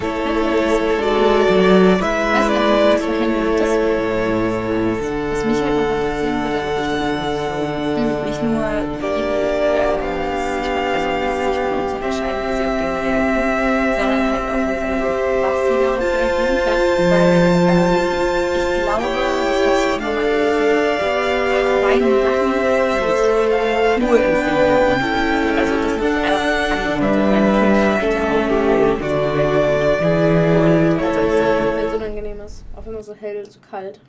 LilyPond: <<
  \new Staff \with { instrumentName = "violin" } { \time 4/4 \tempo 4 = 60 cis''4 d''4 e''8 d''8 cis''4~ | cis''4 fis''2.~ | fis''4 d''4 f''2 | e''1 |
a''2. g''4 | f''2 e''4. f''8 | g''2 fis''4 e''4~ | e''4 d''2 cis''4 | }
  \new Staff \with { instrumentName = "violin" } { \time 4/4 a'2 b'4 a'4~ | a'1~ | a'4 g'2.~ | g'2. c''4~ |
c''2. cis''4 | d''2 c''2 | b'4 a'2 b'4 | a'8 g'8 fis'4 gis'4 a'4 | }
  \new Staff \with { instrumentName = "viola" } { \time 4/4 e'4 fis'4 e'2~ | e'4 d'2.~ | d'1 | c'2. g'4 |
f'2. g'4 | a'4 g'2 a'4 | d'4 e'4 d'2 | cis'4 d'4 e'2 | }
  \new Staff \with { instrumentName = "cello" } { \time 4/4 a4 gis8 fis8 gis4 a4 | a,4 d2.~ | d4 ais4 b2 | c'1 |
f'4 f4 f'4 e'4 | d'4 b4 c'4 a4 | b4 cis'4 d'4 g4 | a4 d4 e4 a4 | }
>>